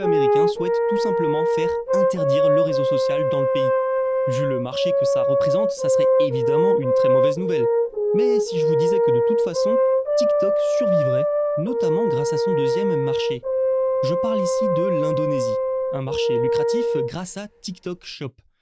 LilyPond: \new Staff \with { instrumentName = "horn" } { \time 4/4 \tempo 4 = 112 gis'4 ais'2~ ais'8 c''8 | cis''4 c''2.~ | c''8. cis''2 c''4 ais'16~ | ais'8. c''4 ais'4 gis'4 ais'16~ |
ais'4.~ ais'16 c''4 d''4~ d''16~ | d''4.~ d''16 ais'2~ ais'16~ | ais'4 c''2.~ | c''2 ais'2 | }